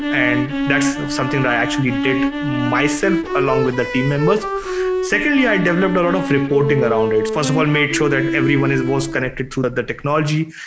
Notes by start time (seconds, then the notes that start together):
0.00 D4
0.49 C#4
0.93 D4
1.86 C#4
2.31 D4
3.01 E4
3.25 F#4
3.46 A4
3.72 B4
4.16 A4
4.41 G4
4.64 F#4
5.11 D4
6.02 C#4
6.49 A3
7.40 C4
7.65 D4
7.89 E4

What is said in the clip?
And that's something that I actually did myself along with the team members. Secondly, I developed a lot of reporting around it. First of all, made sure that everyone is was connected through the technology.